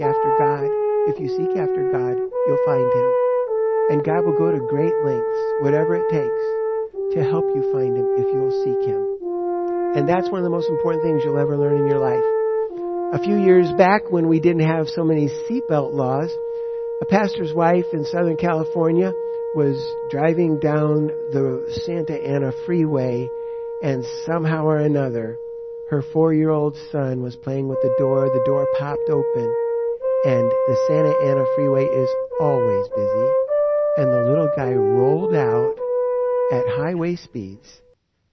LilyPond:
\new Staff \with { instrumentName = "horn" } { \time 4/4 \tempo 4 = 52 a'8 gis'8 fis'4 b'4 a'8 gis'8 | a'2 g'2 | f'4 ais'4 a'4 f'4 | ais'1~ |
ais'1~ | ais'1 | c''4 ais'4 c''2 | b'8 c''8 d''4 g'8 a'8 b'4 | }